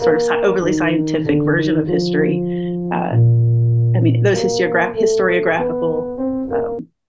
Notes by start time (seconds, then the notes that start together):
0.00 A#3
0.62 D#3
1.24 D3
1.55 D#3
1.87 F3
3.11 A#2
4.33 A#3
4.94 A3
5.57 B3
6.17 C4
6.50 A#3